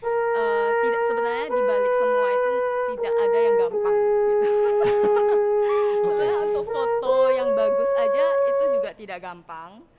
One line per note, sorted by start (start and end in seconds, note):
0.02 1.48 A#4
1.48 2.97 B4
2.98 3.71 A#4
3.71 6.67 G#4
6.67 7.04 A#4
7.05 7.39 C5
7.39 8.87 C#5